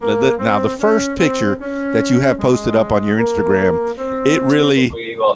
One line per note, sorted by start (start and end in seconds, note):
0.00 0.38 A#3
0.38 0.78 C4
0.79 1.17 C#4
1.17 1.57 C4
1.59 2.38 C#4
2.38 3.16 G#3
3.16 3.95 A#3
3.96 4.73 C4